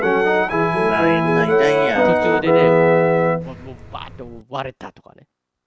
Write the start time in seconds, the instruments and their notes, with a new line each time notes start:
0.00 tuba F#3, trombone C#4, horn A4, trumpet F#5
0.24 trombone D#4
0.49 tuba E3, trombone E4, horn G#4, trumpet G#5
0.72 tuba F#3, horn A4
0.98 tuba E3, horn B4
1.24 horn G#4
1.46 tuba A3, horn C#5, trumpet F#5
1.95 tuba B3, trombone D#4, horn B4
2.21 horn A4
2.42 tuba E3, trombone B3, horn G#4, trumpet E5